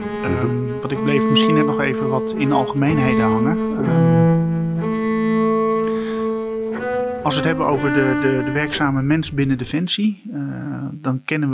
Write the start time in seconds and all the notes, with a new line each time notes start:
0.00 G#3
0.96 A3
2.40 G#3
2.89 A3
3.85 E3
4.82 A3
6.78 B3
7.24 C4
7.76 D4